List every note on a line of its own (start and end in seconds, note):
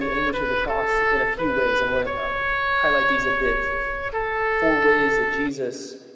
0.00 0.33 C#5
0.33 0.67 B4
0.68 1.37 A4
1.37 2.05 B4
2.05 4.12 C#5
4.12 5.49 A4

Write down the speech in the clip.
the anguish of the cross in a few ways. And I'm going to highlight these a bit. Four ways that Jesus